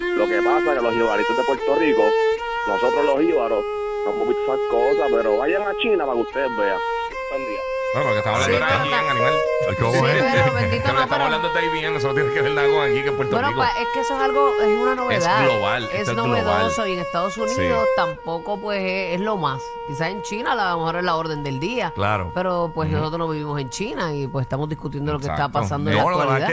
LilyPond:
\new Staff \with { instrumentName = "violin" } { \time 4/4 \tempo 4 = 76 f'4 ais'4 a'4 ais'4 | gis'1 | ais'4 c''2 cis''4 | c''2 ais'4 gis'4~ |
gis'4 ais'4 gis'4 c''4 | cis''2 c''4 ais'4~ | ais'1~ | ais'1 | }